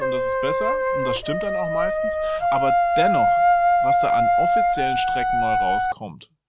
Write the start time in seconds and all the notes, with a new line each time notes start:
0.00 C5
1.22 D#5
2.39 F5
4.74 F#5